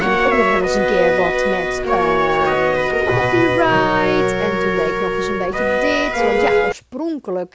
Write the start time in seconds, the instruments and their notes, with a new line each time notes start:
0.00 double bass A#3, viola F#4 C#5, trumpet F#5
0.31 trumpet E5
0.60 double bass B3, viola B4, trumpet D#5
1.84 double bass A#3, viola C#5, trumpet C#5
2.45 double bass B3, trumpet D#5
2.75 viola B4
2.93 viola A#4
3.04 double bass B2, viola B4
3.67 double bass F#3, viola A#4, trumpet C#5
5.52 double bass B3, viola B4, trumpet D#5
6.13 double bass A#3, viola G#4, trumpet F5
6.42 double bass G#3